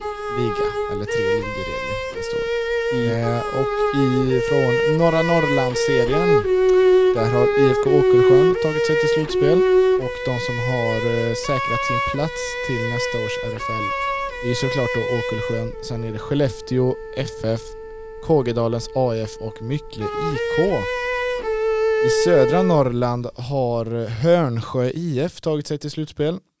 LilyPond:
\new Staff \with { instrumentName = "viola" } { \time 4/4 \tempo 4 = 84 gis'4. ais'8 c''4 ais'4~ | ais'8 gis'4. ais'4 b'4 | ais'8 gis'8 fis'4 gis'4 fis'4 | ais'4 fis'4 b'2 |
cis''4 b'2 cis''4 | b'2 a'2~ | a'1 | gis'8 ais'8 b'4 a'2 | }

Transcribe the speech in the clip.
liga. Eller tre ligor är det ju nästa år. Mm. Eh, och från norra Norrlandsserien där har IFK Åkullsjön tagit sig till slutspel och de som har eh, säkrat sin plats till nästa års RFL det är såklart då Åkullsjön, sen är det Skellefteå FF, Kågedalens AF och Myckle IK. I södra Norrland har Hörnsjö IF tagit sig till slutspel